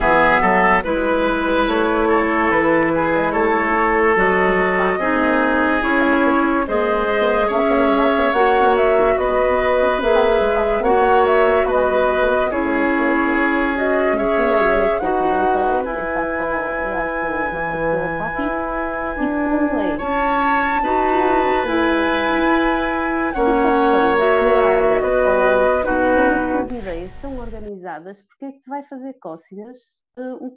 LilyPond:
<<
  \new Staff \with { instrumentName = "flute" } { \time 4/4 \tempo 4 = 72 e''4 b'4 cis''4 b'4 | cis''4 dis''2 cis''4 | dis''4 e''4 fis''8 e''8 dis''4 | e''4 fis''8 e''8 dis''4 cis''4~ |
cis''8 dis''8 e''4 fis''4 gis''4~ | gis''1 | a''2 gis''2 | fis''4 e''4 dis''4 b'4 | }
  \new Staff \with { instrumentName = "oboe" } { \time 4/4 gis'8 a'8 b'4. a'4 gis'8 | a'2 gis'2 | c''4 cis''2 b'4~ | b'4 cis''4 b'4 gis'4~ |
gis'4 cis''4 b'2~ | b'1 | cis''4 b'2. | cis''2 b'4 fis'4 | }
  \new Staff \with { instrumentName = "clarinet" } { \time 4/4 b4 e'2.~ | e'4 fis'4 dis'4 e'4 | gis'2 fis'2 | gis'4 fis'2 e'4~ |
e'8 fis'8 gis'4 fis'4 e'4~ | e'1~ | e'4 fis'4 e'2 | cis'4 fis'2 dis'4 | }
  \new Staff \with { instrumentName = "bassoon" } { \time 4/4 e8 fis8 gis4 a4 e4 | a4 fis4 c'4 cis'4 | gis4 cis'4 ais4 b4 | ais8 gis8 ais4 b4 cis'4~ |
cis'2 dis'4 e'4~ | e'4 e4 e'4 d'4 | cis'4 dis'4 e'2 | ais2 b4 b,4 | }
>>